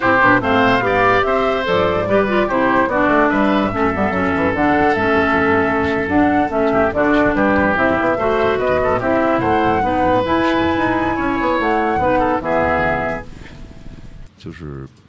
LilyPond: <<
  \new Staff \with { instrumentName = "flute" } { \time 4/4 \tempo 4 = 145 c''4 f''2 e''4 | d''2 c''4 d''4 | e''2. fis''4 | e''2~ e''8. fis''4 e''16~ |
e''8. d''4 b'4 e''4~ e''16~ | e''8. dis''4 e''4 fis''4~ fis''16~ | fis''8. gis''2.~ gis''16 | fis''2 e''2 | }
  \new Staff \with { instrumentName = "oboe" } { \time 4/4 g'4 c''4 d''4 c''4~ | c''4 b'4 g'4 fis'4 | b'4 a'2.~ | a'1~ |
a'16 g'8 fis'4 g'2 c''16~ | c''8. b'8 a'8 g'4 c''4 b'16~ | b'2. cis''4~ | cis''4 b'8 a'8 gis'2 | }
  \new Staff \with { instrumentName = "clarinet" } { \time 4/4 e'8 d'8 c'4 g'2 | a'4 g'8 f'8 e'4 d'4~ | d'4 cis'8 b8 cis'4 d'4 | cis'2~ cis'8. d'4 cis'16~ |
cis'8. d'2 e'4 fis'16~ | fis'4.~ fis'16 e'2 dis'16~ | dis'8. e'2.~ e'16~ | e'4 dis'4 b2 | }
  \new Staff \with { instrumentName = "bassoon" } { \time 4/4 c'8 b8 a4 b4 c'4 | f4 g4 c4 b8 a8 | g4 a8 g8 fis8 e8 d4 | a2~ a8. d'4 a16~ |
a8. d4 g4 c'8 b8 a16~ | a8. b4 c'4 a4 b16~ | b8. e'4~ e'16 dis'4 cis'8 b8 | a4 b4 e2 | }
>>